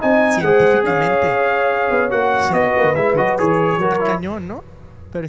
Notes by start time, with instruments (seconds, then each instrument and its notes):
0.00 tuba C4, trombone D#4, horn D#5, trumpet G#5
0.41 tuba G#3, trombone G#4, horn C5, trumpet F#5
0.83 tuba C#4, horn C#5, trumpet F5
1.90 tuba B3
2.10 tuba A#3, trombone F#4, trumpet F#5
2.52 tuba B3, horn B4, trumpet D#5
2.77 tuba A#3
2.94 tuba G#3, trombone E4, trumpet E5
3.17 tuba F#3, trombone F#4, trumpet D#5
3.38 tuba E3, trombone G#4, trumpet C#5
3.77 tuba F#3, trombone F#4, horn A#4
3.99 trombone E4